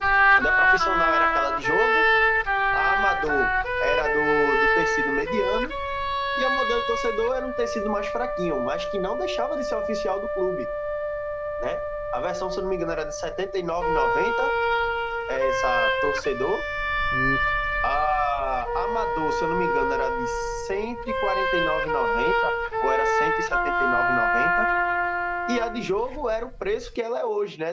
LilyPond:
\new Staff \with { instrumentName = "oboe" } { \time 4/4 \tempo 4 = 74 g'8 fis'8 e'4 a'4 g'4 | fis'8 b'8 a'4. b'8 cis''4~ | cis''4 d''2.~ | d''1~ |
d''4 ais'2 c''4 | d''2. ais'4~ | ais'2 c''4 ais'4 | a'4 f'2. | }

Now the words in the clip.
Onde a profissional era aquela de jogo, a amador era do, do tecido mediano e a modelo torcedor era um tecido mais fraquinho, mas que não deixava de ser oficial do clube. Né? A versão, se eu não me engano, era de R$ 79,90, essa torcedor. Isso. A Amador, se eu não me engano, era de R$ 149,90 ou era R$ 179,90. E a de jogo era o preço que ela é hoje, né?